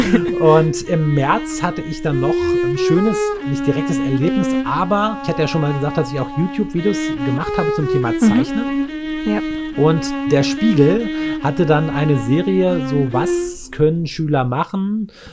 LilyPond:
\new Staff \with { instrumentName = "viola" } { \time 4/4 \tempo 4 = 142 f'2 dis'2~ | dis'4 f'4. fis'8 gis'4 | cis'2 c'4 cis'4~ | cis'1 |
dis'4 cis'8 gis'4 fis'8 e'8 dis'8 | cis'4 dis'2 cis'4~ | cis'4 dis'8 cis'8 dis'4 cis'4~ | cis'2 c'4 f'4 | }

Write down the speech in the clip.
und im März hatte ich dann noch ein schönes, nicht direktes Erlebnis, aber ich hatte ja schon mal gesagt, dass ich auch YouTube-Videos gemacht habe zum Thema Zeichnen. Ja. Und der Spiegel hatte dann eine Serie, so was können Schüler machen,